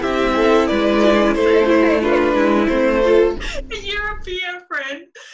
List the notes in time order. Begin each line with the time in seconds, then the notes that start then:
0.00 C4 E4 G4 E5
0.35 A4
0.67 G#3 B4 D5
1.34 A3 A4 C5
1.68 E4
2.01 D4 F4 B4
2.33 G#3 E4
2.67 A3 C4 C5
3.03 F4 A4